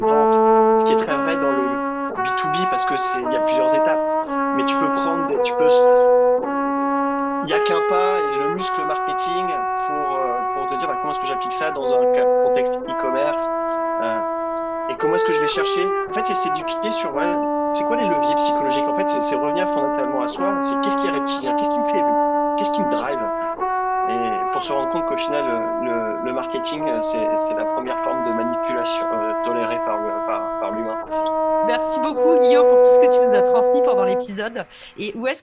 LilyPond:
\new Staff \with { instrumentName = "trombone" } { \time 4/4 \tempo 4 = 56 a4 cis'4 fis'4 dis'4 | cis'4 b4 cis'4 gis'4 | fis'2. b4 | e'2 a'8 g'8 fis'8 e'8 |
d'2. cis'4 | d'4. e'8 fis'4 e'4~ | e'4 dis'4 e'2~ | e'4 dis'4 b2 | }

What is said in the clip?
vente, ce qui est très vrai dans le B2B parce que c'est, il y a plusieurs étapes. Mais tu peux prendre, des, tu peux il n'y a qu'un pas et le muscle marketing pour, euh, pour te dire bah, comment est-ce que j'applique ça dans un contexte e-commerce euh, et comment est-ce que je vais chercher? En fait, c'est s'éduquer sur voilà, c'est quoi les leviers psychologiques? En fait, c'est revenir fondamentalement à soi. C'est qu'est-ce qui est reptilien, qu'est-ce qui me fait, qu'est-ce qui me drive? Et pour se rendre compte qu'au final, le, le marketing, c'est la première forme de manipulation euh, tolérée par l'humain. Par, par Merci beaucoup, Guillaume, pour tout ce que tu nous as transmis pendant l'épisode. Et où est-ce